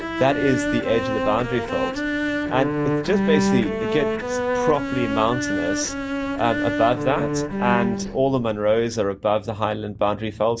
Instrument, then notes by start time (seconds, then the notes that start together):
cello
0.00 E4
0.28 D4
0.83 C4
1.41 A#3
1.68 C4
1.94 D4
2.49 D3
3.06 G3
3.64 A3
4.20 B3
4.74 C#4
5.28 D4
5.87 C#4
6.39 D4
6.94 D3
7.49 G3